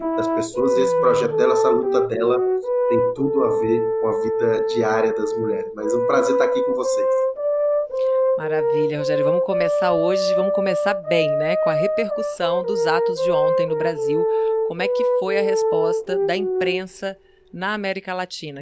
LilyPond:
\new Staff \with { instrumentName = "horn" } { \time 4/4 \tempo 4 = 114 e'4 b'4. a'4 g'8 | fis'4 b'4 a'2~ | a'2. b'4~ | b'4 c''4 d''4 c''4 |
ais'4 c''4 d''2~ | d''4 dis''2 d''8 c''8 | ais'4 c''4 ais'8 a'4. | b'4 a'4. g'8 fis'4 | }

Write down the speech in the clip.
das pessoas, e esse uhum. projeto dela, essa luta dela, tem tudo a ver com a vida diária das mulheres. Mas é um prazer estar aqui com vocês. Maravilha, Rogério. Vamos começar hoje, vamos começar bem, né? Com a repercussão dos atos de ontem no Brasil. Como é que foi a resposta da imprensa na América Latina?